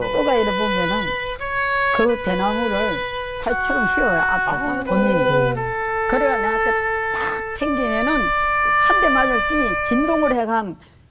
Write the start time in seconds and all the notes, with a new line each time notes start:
0.00 B4
1.39 C#5
2.08 B4
3.47 F#4
4.85 B4
5.55 A4
7.60 D5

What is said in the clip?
그 떠가 이래 보면은 그 대나무를 활처럼 휘어요. 앞에서 아이고. 본인이. 그래가 내한테 딱 탱기면은 한 대 맞을 때 진동을 해가